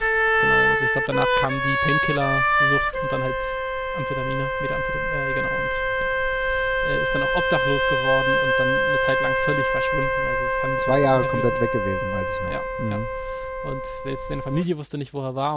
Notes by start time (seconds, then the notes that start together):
0.00 A4
1.10 B4
1.48 C#5
2.19 D5
2.93 C5